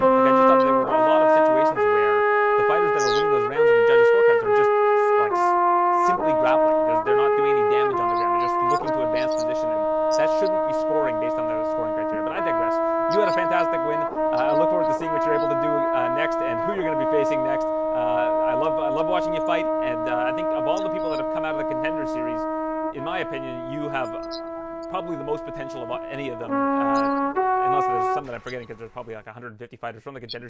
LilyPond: \new Staff \with { instrumentName = "trombone" } { \time 4/4 \tempo 4 = 68 c'4 dis'4 gis'2 | ais'4 gis'4 f'4 dis'4 | gis'4 f'4 dis'2~ | dis'2 e'2 |
dis'4 e'2 dis'4~ | dis'1~ | dis'2 e'2~ | e'2 cis'4 fis'4 | }